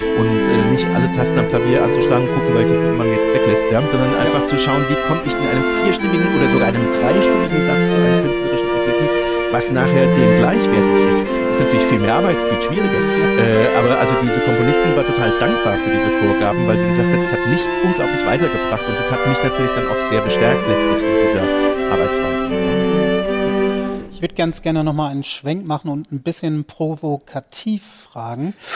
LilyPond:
<<
  \new Staff \with { instrumentName = "violin" } { \time 4/4 \tempo 4 = 80 a'2 b'2 | c''4 d''4 e''4 f''4 | g''4 c''4 f''8 dis''8 d''4~ | d''4 c''4 ais'4 c''4 |
d''4 g''4 e''4 f''4 | g''2 a''2~ | a''4 g''8 f''8 e''4 d''4 | c''8 d''8 e''4 d''2 | }
  \new Staff \with { instrumentName = "violin" } { \time 4/4 e'4 a'2 gis'4 | a'4 g'2 f'4 | e'4 f'4 a'4 ais'4~ | ais'4 a'4 g'4 f'4~ |
f'4 g'4 c''8 ais'8 a'4 | d''4 c''2. | f''8 e''8 d''4. c''4 b'8 | a'8 g'4. a'4 g'4 | }
  \new Staff \with { instrumentName = "viola" } { \time 4/4 c'2 f'4 e'4~ | e'4 d'4 c'2 | ais4 c'4 f'2~ | f'4. dis'8 d'4 c'4 |
ais4 ais'4 a'8 g'8 f'4~ | f'4 e'4 f'2~ | f'4 g'2 a'8 e'8~ | e'8 d'8 c'2 b4 | }
  \new Staff \with { instrumentName = "cello" } { \time 4/4 a8 g8 f8 e8 d4 e4 | a4 b4 c'4 a4 | g4 a4 f4 ais4~ | ais4 f4 g4 a4 |
ais4 g4 c'4 d'8 c'8 | ais4 c'4 f4 f'8 e'8 | d'8 c'8 b4 c'4 fis8 gis8 | a8 b8 c'4 fis4 g4 | }
>>